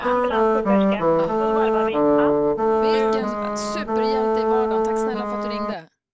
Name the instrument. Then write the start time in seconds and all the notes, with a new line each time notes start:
bassoon
0.01 B3
0.30 A3
0.64 G3
0.98 E3
1.27 A3
1.91 D3
2.56 A3
3.21 G#3
3.86 A3
5.12 G#3